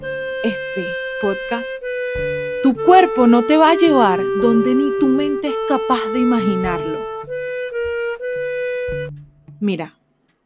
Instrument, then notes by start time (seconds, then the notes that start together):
clarinet
0.02 C5
1.81 B4
2.75 A4
3.65 G4
5.44 A4
7.26 B4
7.71 A#4
8.19 B4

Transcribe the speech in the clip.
este podcast, tu cuerpo no te va a llevar donde ni tu mente es capaz de imaginarlo. Mira,